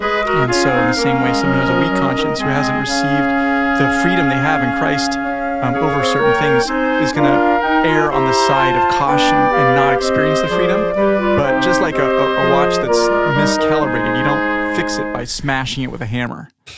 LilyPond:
<<
  \new Staff \with { instrumentName = "flute" } { \time 4/4 \tempo 4 = 126 dis''4 f''2 dis''4~ | dis''2 f''2~ | f''1~ | f''4 g''4 gis''4 f''4 |
g''8 gis''8 ais''4 a''4 g''4 | f''4 dis''4 d''2 | c''4 dis''2 d''4 | dis''4 c''2. | }
  \new Staff \with { instrumentName = "oboe" } { \time 4/4 b'8 ais'8 gis'4 ais'2~ | ais'4 gis'2.~ | gis'1 | cis''2 c''4 ais'4~ |
ais'4 c''2 d''4~ | d''4 c''2 b'4 | g'4 c''2 ais'4~ | ais'4 gis'2. | }
  \new Staff \with { instrumentName = "clarinet" } { \time 4/4 gis'8 fis'8 f'8 dis'8 cis'2~ | cis'4 c'4 cis'2~ | cis'1 | gis'4 ais'4 dis'4 f'4 |
dis'8 f'8 g'4 f'4 d'4 | g'2 gis'4 g'8 f'8 | dis'4 g'4 gis'4 f'4 | dis'1 | }
  \new Staff \with { instrumentName = "bassoon" } { \time 4/4 gis4 cis'8 c'8 ais8 gis8 fis8 f8 | fis8 dis8 gis4 cis2~ | cis2. cis'4~ | cis'8 c'8 ais4 c'4 d'4 |
dis'4 e'4 f'4 b4~ | b4 c'4 f4 g4 | c4 c'4 f4 ais8 gis8 | g8 dis8 gis2. | }
>>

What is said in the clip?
And so, in the same way, someone who has a weak conscience, who hasn't received the freedom they have in Christ um, over certain things, is going to err on the side of caution and not experience the freedom. But just like a, a, a watch that's miscalibrated, you don't fix it by smashing it with a hammer.